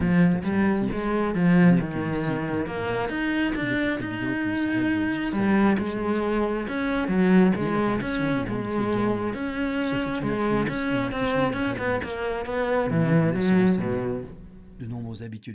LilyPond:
\new Staff \with { instrumentName = "cello" } { \time 4/4 \tempo 4 = 135 f4 g4 gis4 f4 | dis2 ais4 dis'4 | d'4 dis'2. | g4 gis2 cis'4 |
fis4 gis4 cis'4 gis4~ | gis4 cis'2 gis4 | cis'4 c'4 cis'8 b8 ais4 | b4 e4 fis4 b,4 | }